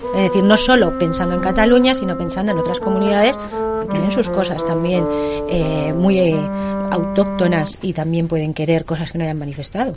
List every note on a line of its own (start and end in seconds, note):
0.00 0.69 B3
0.69 2.44 C4
2.46 2.79 B3
2.79 3.14 A3
3.17 3.50 G#3
3.50 3.85 A3
3.86 4.21 G3
4.24 4.54 F3
4.54 4.89 E3
4.92 5.58 D3
5.58 6.27 C3
6.30 7.70 G3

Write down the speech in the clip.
Es decir, no solo pensando en Cataluña, sino pensando en otras comunidades que tienen sus cosas también eh, muy autóctonas y también pueden querer cosas que no hayan manifestado.